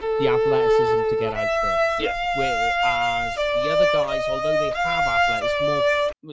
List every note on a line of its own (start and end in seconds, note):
0.00 1.35 A4
1.35 2.03 E5
2.03 3.36 F5
3.36 4.04 D5
4.08 4.74 D#5
4.74 5.41 F5
5.41 6.09 D5